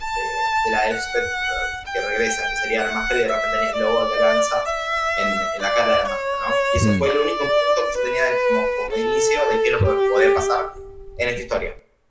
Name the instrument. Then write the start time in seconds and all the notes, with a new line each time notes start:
violin
0.00 A5
0.90 F#5
1.85 G5
2.78 F#5
3.28 E5
3.73 D5
4.65 E5
5.60 D5
6.06 C#5
7.03 D5
7.95 B4
8.90 A4
9.83 G4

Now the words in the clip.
de, la Elspeth, eh, que regresa, que sería la máscara y de repente tenía el logo de la lanza en, la cara de la máscara, ¿no? Y eso mm. fue el único punto que se tenía como, como de inicio de qué es lo que podía pasar en esta historia.